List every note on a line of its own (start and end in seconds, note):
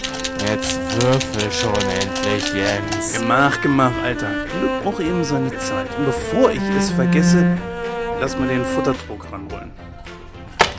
0.00 1.38 C4
1.38 2.06 B3
2.06 2.39 C4
2.39 2.74 D4
2.75 3.09 E4
3.12 3.46 C4
3.46 3.78 F4
3.78 4.13 E4
4.13 4.48 D4
4.50 4.83 C4
4.83 5.52 A#3
5.54 5.86 C4
5.86 6.20 A#3
6.21 6.55 A3
6.57 6.88 G3
6.88 7.57 F3
7.58 8.27 A#3
8.28 8.96 C4